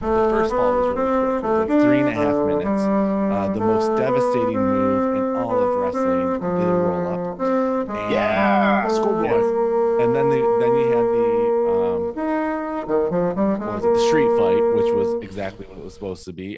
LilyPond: \new Staff \with { instrumentName = "bassoon" } { \time 4/4 \tempo 4 = 126 a4 b4 c'4 a8 d'8~ | d'8 d4 g2 a8~ | a8 b4 c'2 b8~ | b8 c'4 f2 c'8~ |
c'8 gis4 g4 a4 ais8~ | ais1~ | ais4. dis'4. dis8 f8 | g8 gis8 ais2. | }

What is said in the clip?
The first fall was really quick. It was like three and a half minutes. Uh, the most devastating move in all of wrestling, the roll up. And Yeah, schoolboy. Yes. And then the then you had the um what was it? The street fight, which was Mm-hmm. exactly what it was supposed to be.